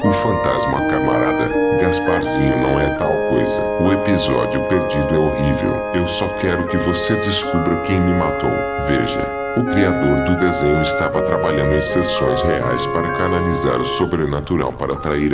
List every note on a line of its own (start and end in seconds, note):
0.00 0.75 A#3
0.00 0.75 F4
0.00 0.74 D5
0.00 0.74 A#5
0.75 1.49 D#4
0.75 1.50 D#4
0.75 2.97 A#4
0.75 1.48 G5
1.48 2.22 A#3
1.48 2.24 D4
1.48 2.23 G#5
2.22 6.67 D#4
2.22 2.98 D#4
2.22 2.98 G5
2.98 7.43 G#3
2.98 7.42 C5
2.98 6.66 G#5
6.66 11.11 G#4
6.66 7.40 D#5
7.41 9.63 C#4
7.41 9.65 C#5
7.41 9.63 F5
9.63 10.37 C4
9.63 10.40 D#5
9.63 10.37 F#5
10.37 11.11 C#4
10.37 11.85 C#5
10.37 11.11 F5
11.11 11.87 F#3
11.11 11.85 A#4
11.11 12.60 D#5
11.85 12.59 G#3
11.85 12.25 G#4
11.85 12.60 C5
12.25 12.61 F#4
12.59 14.07 C#3
12.59 14.09 F4
12.59 14.09 G#4
12.59 14.08 C#5